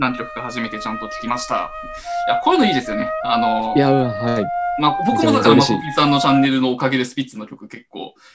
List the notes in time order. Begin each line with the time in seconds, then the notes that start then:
0.01 D#5
2.03 F5
2.40 F#5
2.83 D#5
3.20 F5
3.63 F#5
4.03 D#5
4.41 F5
4.84 G5
5.26 G#5
6.05 F5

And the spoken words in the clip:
何曲か初めてちゃんと聞きました。いや、こういうのいいですよね。あのい、や、うんはい。まあ、僕もだからマコピーさんのチャンネルのおかげでスピッツの曲結構、